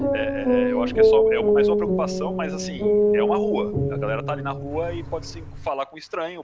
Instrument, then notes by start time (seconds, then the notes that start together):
tuba
0.00 C#4
0.44 B3
0.95 A3
1.41 G#3
1.86 F#3
2.79 G#3
3.75 C#3